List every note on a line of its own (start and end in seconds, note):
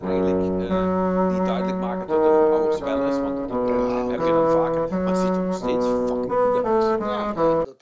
0.02 0.68 F#2
0.68 2.07 F#3
2.07 2.77 D#3
2.79 3.48 C#3
3.48 4.17 B2
4.17 4.87 E3
4.91 5.59 F#3
5.59 6.28 B2
6.28 6.63 B3
6.63 6.98 A3
6.99 7.34 G#3
7.35 7.65 E3